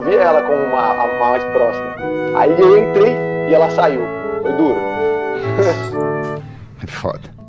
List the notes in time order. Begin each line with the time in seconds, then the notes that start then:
0.00 B3 F#4 B4 D5
0.49 D#5
1.96 D#3 B3 F#4 F#5
2.45 E3 G#4 E5
3.93 A3 C#4 A4
4.19 G#3
4.41 F#3 D4 F#5
4.70 G3 B4
4.93 A3 A4
5.18 G4
5.41 A2 C#4 E5
5.66 F#4
5.89 D3 A3 D5